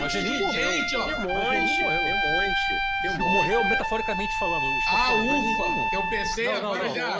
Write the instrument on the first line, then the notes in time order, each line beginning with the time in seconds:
oboe
0.00 F5
1.28 G5
3.19 A5
3.50 G5
3.82 A5